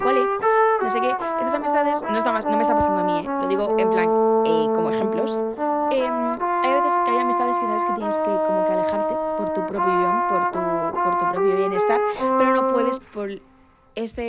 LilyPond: \new Staff \with { instrumentName = "trombone" } { \time 4/4 \tempo 4 = 148 g'4 a'4 fis'4 e'4 | d'4 e'4 d'2 | cis'4 a2.~ | a4.~ a16 d'4 e'4 f'16~ |
f'2.~ f'8. dis'16~ | dis'1 | f'2 e'4 f'4 | g'4 gis'4 c'2 | }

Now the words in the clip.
cole, no sé qué, estas amistades no, está no me está pasando a mí, eh, lo digo en plan como ejemplos, Em, hay veces que hay amistades que sabes que tienes que como que alejarte por tu propio bien, por tu, por tu propio bienestar, pero no puedes por este